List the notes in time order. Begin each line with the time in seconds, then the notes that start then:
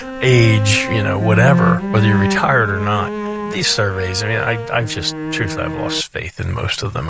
0.00 C4
1.19 F3
1.79 G3
2.39 G#3
3.58 A#3
4.82 D#3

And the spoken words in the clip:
age, you know, whatever, whether you're retired or not? These surveys, I mean, I, I've just, truthfully, I've lost faith in most of them.